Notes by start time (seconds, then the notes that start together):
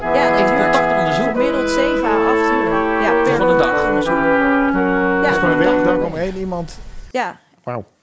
0.00 E3 B3 G#4 E5
1.34 G#3 E4 B4
2.01 A3 A4 C#5
2.70 G4
3.05 A#3
3.38 B3 F#4 B4
3.70 D3 D4
4.04 E3 C#4 G4
4.38 C#3
4.72 F#3 F#4 A#4
5.38 B2 D4 B4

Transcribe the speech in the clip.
Ja, dat Een duurt contactonderzoek? gemiddeld 7 à 8 uur. Ja, per dag? contactonderzoek. Het Ja, is gewoon een dag werkdag om één iemand. ja, Wauw.